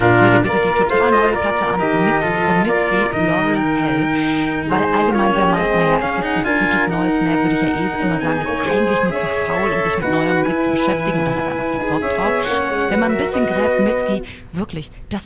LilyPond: <<
  \new Staff \with { instrumentName = "trumpet" } { \time 4/4 \tempo 4 = 135 ais'4 d''4 f''8 dis''8 d''4 | dis''2 d''4 dis''4 | g''2~ g''8 c''4 cis''8~ | cis''8 dis''4 f''8 fis''8 gis''4 fis''8~ |
fis''2~ fis''8 gis''4.~ | gis''8 e''2 fis''4 gis''8~ | gis''2. e''4 | fis''4. e''8 dis''2 | }
  \new Staff \with { instrumentName = "flute" } { \time 4/4 f'4 ais'4 c''4 ais'4~ | ais'4 a'4 ais'2~ | ais'2~ ais'8 gis'4 f'8 | g'8 gis'2 ais'4.~ |
ais'2~ ais'8 gis'8 cis''8 c''8~ | c''8 cis''2 b'4.~ | b'2. cis''4~ | cis''4 b'8 ais'8 b'2 | }
  \new Staff \with { instrumentName = "cello" } { \time 4/4 d'4 f'2. | g'4 f'2 dis'4~ | dis'2.~ dis'8 cis'8~ | cis'8 c'4 cis'8 dis'8 f'4 dis'8~ |
dis'2.~ dis'8 gis'8~ | gis'4. a'4 fis'4 e'8~ | e'2~ e'8 gis'4. | cis'4 fis'2. | }
  \new Staff \with { instrumentName = "tuba" } { \time 4/4 ais,4 ais4 a4 ais4 | dis4 f4 ais4 dis4~ | dis2~ dis8 gis4 ais8~ | ais8 gis4 cis'4 d'4 dis'8~ |
dis'2 cis'8 b8 ais8 gis8~ | gis8 cis'2 dis'4 e'8~ | e'8 e4 e'4 dis'8 cis'8 b8 | ais8 gis8 fis4 b2 | }
>>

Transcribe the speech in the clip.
hör dir bitte die total neue Platte an von Mitski, Laurel Hell. Weil allgemein, wer meint, naja, es gibt nichts Gutes Neues mehr, würde ich ja eh immer sagen, ist eigentlich nur zu faul, um sich mit neuer Musik zu beschäftigen oder hat einfach keinen Bock drauf. Wenn man ein bisschen gräbt, Mitski, wirklich, das